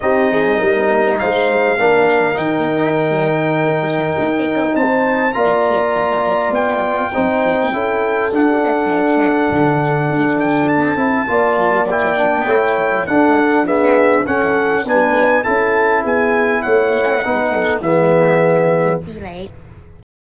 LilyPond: <<
  \new Staff \with { instrumentName = "trumpet" } { \time 4/4 \tempo 4 = 101 dis''2 f''2 | g''1 | a''4 ais''2 g''4~ | g''2 fis''2~ |
fis''4. g''8 a''2 | g''2 fis''4 e''4 | fis''4 gis''4 a''4 gis''4 | fis''2 e''2 | }
  \new Staff \with { instrumentName = "horn" } { \time 4/4 g'8 gis'8 ais'4 c''4 ais'4~ | ais'1 | c''4 d''2. | c''4 a'2.~ |
a'2. d''4~ | d''4 cis''4 a'4 gis'4 | a'4 b'4 a'4 gis'4 | cis''4 b'8 a'8 gis'2 | }
  \new Staff \with { instrumentName = "trombone" } { \time 4/4 dis'2. d'4 | dis'1~ | dis'4 f'2. | dis'4 e'4 d'2~ |
d'2~ d'8 e'8 f'4 | e'8 d'8 e'4 d'4 b4 | cis'4 d'4 e'2~ | e'4 dis'4 b2 | }
  \new Staff \with { instrumentName = "tuba" } { \time 4/4 c'4 g4 gis4 ais4 | dis2. dis'4 | c'4 ais2 b4 | c'4 cis'4 d'2 |
d4 d'4. c'8 ais4~ | ais4 a4 d'2 | cis'4 b4 cis'4 b4 | a4 b4 e2 | }
>>